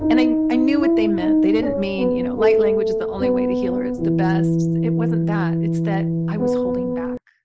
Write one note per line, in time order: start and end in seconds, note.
0.00 0.80 D#4
0.80 1.18 E4
1.18 1.58 D#4
1.61 1.98 C#4
1.98 2.37 B3
2.37 3.17 A3
3.20 3.98 B3
3.98 6.38 E3
6.39 7.17 B3